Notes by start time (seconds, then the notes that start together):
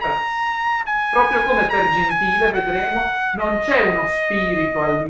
0.00 A#5
0.85 G#5
1.69 A#5
2.10 G#5
2.54 F#5
3.39 D#5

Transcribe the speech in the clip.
prassi. Proprio come per Gentile vedremo, non c'è uno spirito al di